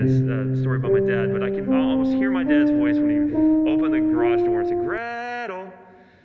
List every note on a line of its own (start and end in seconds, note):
0.00 0.83 C3
0.85 1.66 G3
1.66 2.45 C4
2.45 3.29 D4
3.33 4.16 D#4
4.16 4.98 F4